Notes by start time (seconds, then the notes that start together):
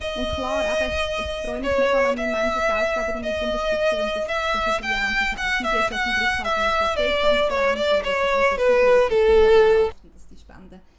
0.00 D#5
1.63 C#5
2.17 E5
3.22 D#5
4.27 E5
4.82 G5
5.37 F#5
5.63 E5
5.91 F#5
6.44 E5
6.96 D5
7.49 C#5
7.76 D5
8.04 C#5
8.57 B4
9.09 A4